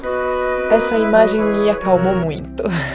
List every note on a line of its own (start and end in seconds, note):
0.00 0.67 B3
0.00 0.91 F#4
0.00 1.81 B4
0.00 0.91 D#5
0.68 0.90 A#3
0.91 1.13 G#3
0.91 1.13 E4
0.91 1.12 E5
1.12 1.35 F#3
1.12 1.35 F#4
1.12 1.34 D#5
1.36 1.81 E3
1.36 1.81 G#4
1.36 2.24 C#5
1.81 2.24 F#3
1.81 2.24 F#4
1.81 2.24 A#4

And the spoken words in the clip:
Essa imagem me acalmou muito.